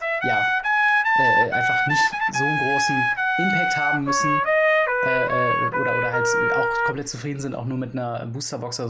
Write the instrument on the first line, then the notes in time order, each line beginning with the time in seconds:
trumpet
0.00 E5
0.20 F#5
0.63 G#5
1.04 A5
1.50 F#5
1.89 A5
2.11 G#5
2.20 A5
2.33 G#5
3.16 F#5
4.05 C#5
4.45 D#5
4.86 B4
5.28 C#5
5.72 B4
6.12 A#4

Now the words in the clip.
ja, äh, äh einfach nicht so einen großen Impact haben müssen, äh, äh, oder, oder halt auch komplett zufrieden sind, auch nur mit einer Boosterbox oder